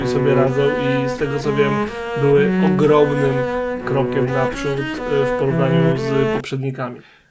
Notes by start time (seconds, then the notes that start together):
0.00 B2
0.47 B3
1.20 A#3
1.43 G#3
1.88 A#3
2.36 F#3
2.87 B3
3.81 B2
4.28 B3
4.53 C#4
4.77 D#4
4.97 B3
5.49 E3
5.96 A3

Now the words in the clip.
i sobie radzą i z tego co wiem były ogromnym krokiem naprzód y, w porównaniu z poprzednikami.